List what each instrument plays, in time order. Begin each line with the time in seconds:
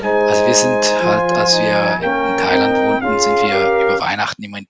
0.00 tuba G#3, trombone D#4, horn C5, trumpet G#5
0.99 tuba F3, trombone F4
1.51 trombone D#4
1.99 tuba A#3, trombone C#4, horn A#4, trumpet G5
2.50 tuba C4, trombone D#4
3.01 tuba C#4, trombone F4, horn G#4, trumpet F5
3.51 trombone G4, horn A#4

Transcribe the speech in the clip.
Also wir sind halt, als wir in Thailand wohnten, sind wir über Weihnachten immer in